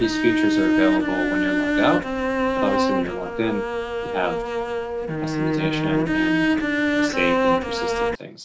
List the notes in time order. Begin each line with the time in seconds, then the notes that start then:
0.00 D#4
1.00 D4
2.02 C4
3.06 A#3
5.08 D#3
6.06 D#4
6.61 D4
7.12 C4
7.62 A#3